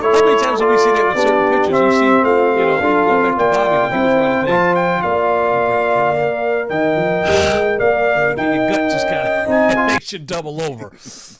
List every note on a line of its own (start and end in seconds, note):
0.00 1.11 A3
0.00 0.58 E4
0.00 1.14 A4
0.00 0.57 C#5
0.59 1.16 F4
0.59 1.70 D5
1.14 1.69 B3
1.14 1.70 D4
1.14 2.25 G4
1.69 2.22 C4
1.69 2.81 C4
1.69 2.24 E5
2.22 2.78 A3
2.22 2.52 F4
2.22 3.35 F5
2.52 2.79 G4
2.79 3.07 D4
2.79 3.91 F4
2.79 3.34 A4
3.09 3.36 C4
3.36 3.92 A#3
3.36 3.90 D5
3.36 4.46 G5
3.90 4.47 C4
3.90 4.46 E4
3.90 5.01 C5
4.46 5.02 F3
4.46 6.15 F4
4.46 4.74 A5
4.75 5.02 G5
5.02 6.70 A#3
5.02 6.69 D5
5.02 6.68 F5
6.15 9.45 A#4
6.69 6.96 D#3
6.69 7.79 D#5
6.69 7.79 G5
6.96 7.23 F3
7.27 7.51 G3
7.51 7.79 G#3
7.79 8.35 A#3
7.79 8.34 D5
7.79 8.34 F5
8.36 8.90 D#4
8.36 9.98 D#5
8.36 9.48 G5
8.90 9.46 C#4
9.45 9.98 C4
9.45 9.73 D#4
9.45 9.98 G#5
9.76 9.98 F4